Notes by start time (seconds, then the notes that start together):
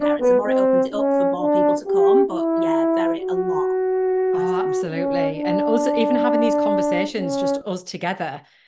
0.00 D4
0.19 B3
0.45 C4
0.91 C#4
1.37 D4
1.85 G4
2.28 E4
3.18 F#4
4.89 C#4
5.32 D4
7.15 C#4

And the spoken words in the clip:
parents the more it opens it up for more people to come. But yeah very a lot Oh, absolutely. And also, even having these conversations, just us together,